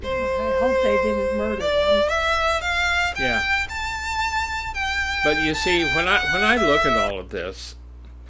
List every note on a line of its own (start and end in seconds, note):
0.03 1.60 C5
1.60 2.09 D5
2.09 2.61 E5
2.61 3.14 F5
3.15 3.67 G5
3.69 4.74 A5
4.74 5.53 G5
5.53 5.78 A5
5.78 6.05 G5
6.06 6.56 F#5
6.56 7.08 E5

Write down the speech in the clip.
I hope they didn't murder them. Yeah. But you see, when I when I look at all of this,